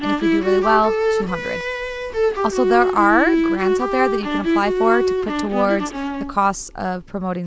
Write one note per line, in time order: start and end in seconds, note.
0.00 0.21 D4
0.21 0.42 E4
0.42 0.62 F#4
0.62 0.83 G4
0.83 1.26 A4
1.28 2.12 B4
2.13 2.34 A4
2.35 2.52 G4
2.52 2.94 F#4
2.96 3.58 E4
3.58 3.79 F#4
3.79 4.21 G4
4.23 4.44 D4
4.44 4.62 E4
4.62 5.26 F#4
5.27 5.48 D4
5.52 5.69 B3
5.69 5.79 E4
5.79 5.89 D4
5.91 6.34 C#4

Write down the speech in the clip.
and if we do really well, 200. Also, there are grants out there that you can apply for to put towards the costs of promoting